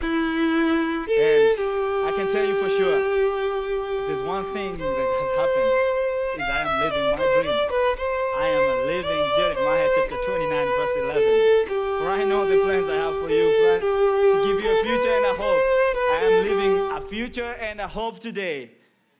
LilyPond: \new Staff \with { instrumentName = "violin" } { \time 4/4 \tempo 4 = 113 e'2 a'4 g'4~ | g'1~ | g'4 c''2. | f''8 e''8 d''8 c''8 d''8 b'8 c''4~ |
c''4 d''4 c''4 b'4~ | b'4 a'4 g'2~ | g'4 a'4 g'4. a'8 | b'4 c''4 b'8 a'8 g'4 | }